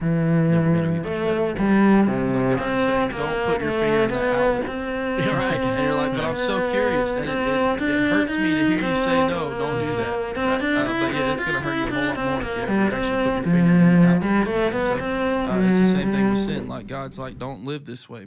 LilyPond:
\new Staff \with { instrumentName = "cello" } { \time 4/4 \tempo 4 = 116 e2 a4 g4 | c4 c'4 ais4 a4 | b4 c'2. | b2 c'4 d'4 |
dis'4 c'4 ais2 | c'8 d'8 e'8 c'8 f'8 e'8 d'8 c'8 | ais8 g8 c'4 f4. g8 | a8 b8 c'4 fis4 g4 | }